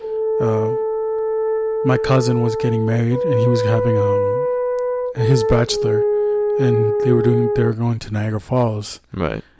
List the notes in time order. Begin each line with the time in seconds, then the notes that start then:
0.00 A4
3.10 B4
5.16 A4
5.66 G#4